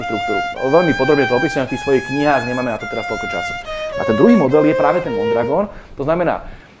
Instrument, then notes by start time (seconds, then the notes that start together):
violin
0.00 F5
0.55 G5
1.66 G#5
2.80 F5
3.65 D#5
3.91 C#5
4.50 C5
5.04 A#4